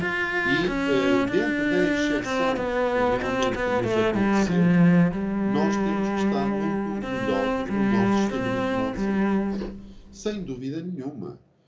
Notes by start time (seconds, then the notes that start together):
0.00 F4
0.67 C#4
1.28 D4
2.24 C4
2.56 B3
3.21 C4
3.55 B3
3.83 A3
4.14 G3
4.48 F3
5.11 G3
7.02 C4
7.68 G3
8.29 C4
8.96 G3